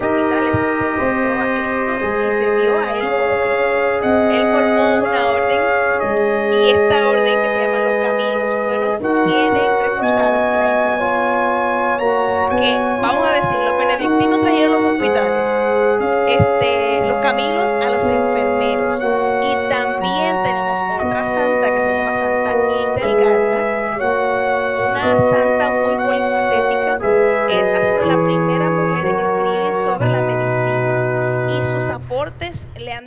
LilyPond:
<<
  \new Staff \with { instrumentName = "trumpet" } { \time 4/4 \tempo 4 = 60 dis''2. f''4 | fis''4 f''4 dis''2~ | dis''4 fis''4 gis''2 | ais''8 gis''4. fis''2 |
f''2. fis''4 | ais''4 dis''2 e''4 | fis''4 dis''4 fis''4 e''8 dis''8 | cis''2 b'2 | }
  \new Staff \with { instrumentName = "horn" } { \time 4/4 ais'4 c''2 cis''4 | dis''4 cis''2 b'4~ | b'4 ais'4 dis''4 cis''4~ | cis''4. b'8 ais'4 c''4 |
cis''1~ | cis''4 b'2. | cis''4 b'4 cis''4 b'4~ | b'4 ais'4 fis'2 | }
  \new Staff \with { instrumentName = "trombone" } { \time 4/4 g'2 gis'2~ | gis'1~ | gis'4 fis'2 f'4 | fis'4 f'4 fis'4 gis'4~ |
gis'2. fis'4~ | fis'2. gis'4 | fis'2. gis'4~ | gis'4 fis'4 dis'2 | }
  \new Staff \with { instrumentName = "tuba" } { \time 4/4 dis'4 c'4 gis4 cis'4 | c'4 cis'4 gis2~ | gis4 dis'8 cis'8 b2 | ais8 b8 cis'4 dis'4 gis4 |
cis'4 gis4 b4 ais4 | fis4 b4. ais8 gis4 | ais4 b4. ais8 gis8 fis8 | e4 fis4 b,2 | }
>>